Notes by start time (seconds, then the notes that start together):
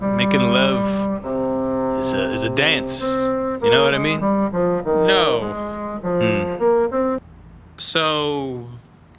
0.00 G3
1.22 C3
2.99 C4
3.60 A#3
3.91 G#3
4.19 G3
4.52 F3
4.84 D#3
5.39 G#3
6.02 F3
6.58 A#3
6.90 C4